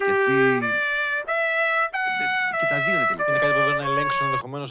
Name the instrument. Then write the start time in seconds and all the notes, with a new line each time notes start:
trumpet
0.00 G4
0.61 D5
1.27 E5
1.92 F#5
2.53 E5
3.18 D5
3.82 C#5